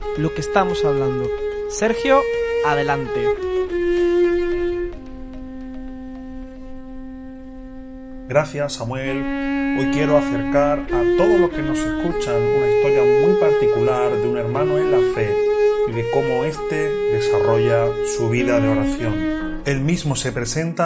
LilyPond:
\new Staff \with { instrumentName = "viola" } { \time 4/4 \tempo 4 = 98 gis'2. ais'4~ | ais'4 gis'8 fis'8 f'2 | c'1~ | c'2~ c'8. cis'4~ cis'16~ |
cis'4.~ cis'16 f'4 dis'4 gis'16~ | gis'2.~ gis'8. fis'16~ | fis'8. gis'4~ gis'16 ais'4 gis'4~ | gis'2 cis'4 dis'4 | }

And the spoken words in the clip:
lo que estamos hablando. Sergio, adelante. Gracias Samuel Hoy quiero acercar a todos los que nos escuchan una historia muy particular de un hermano en la fe y de cómo éste desarrolla su vida de oración. Él mismo se presenta